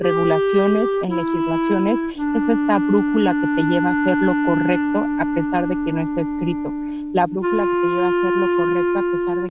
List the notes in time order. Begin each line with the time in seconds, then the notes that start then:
0.00 G4
1.07 E4
2.14 D4
7.40 F4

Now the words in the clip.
regulaciones, en legislaciones, es esta brújula que te lleva a hacer lo correcto a pesar de que no esté escrito, la brújula que te lleva a hacer lo correcto a pesar de